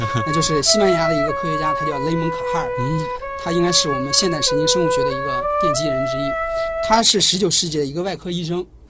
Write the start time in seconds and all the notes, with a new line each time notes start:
0.00 C#5
0.65 E5
1.28 C#5
1.91 B4
3.20 C#5
4.47 B4
5.09 C#5
5.41 D5
5.73 E5